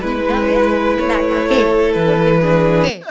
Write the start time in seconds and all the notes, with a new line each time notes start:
0.00 G#3 E4 B4
0.98 A3 C#5
1.48 A4
1.92 E3 B4
2.41 D4 G#4